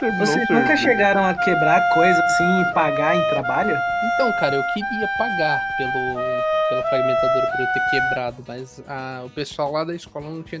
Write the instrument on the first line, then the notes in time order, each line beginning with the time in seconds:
clarinet
0.00 G5
1.36 F5
2.72 D#5
3.41 F5
4.79 G5
6.15 D#5
6.83 E5
7.50 F#5